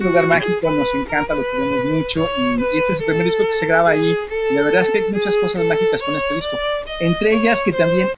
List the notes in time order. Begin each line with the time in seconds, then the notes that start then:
0.00 F#4
0.40 G#4
0.63 B4
1.08 A#4
1.28 B4
2.16 C#5
2.57 B4
2.98 A4
3.85 G#4
4.29 A4
5.12 G#4
5.56 A4
5.99 C#5
6.41 D5
6.86 D#5
7.30 C#5
7.72 C5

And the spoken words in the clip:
un lugar mágico, nos encanta, lo queremos mucho y, y este es el primer disco que se graba ahí y la verdad es que hay muchas cosas mágicas con este disco. Entre ellas que también